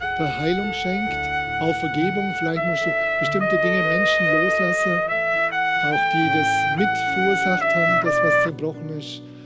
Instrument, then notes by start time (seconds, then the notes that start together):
trumpet
0.00 F#5
2.55 E5
3.40 D#5
5.08 E5
5.51 F#5
5.92 G5
6.77 F#5
7.61 E5
8.05 D5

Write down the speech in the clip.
der Heilung schenkt, auch Vergebung. Vielleicht musst du bestimmte Dinge Menschen loslassen auch die das mit verursacht haben, das, was zerbrochen ist,